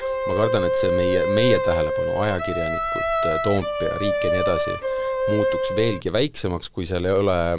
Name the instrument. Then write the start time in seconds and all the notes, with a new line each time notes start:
violin
0.00 C5
2.38 E5
3.61 D5
4.81 C5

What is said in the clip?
ma kardan, et see meie, meie tähelepanu, ajakirjanikud, Toompea, riik ja nii edasi, muutuks veelgi väiksemaks, kui seal ei ole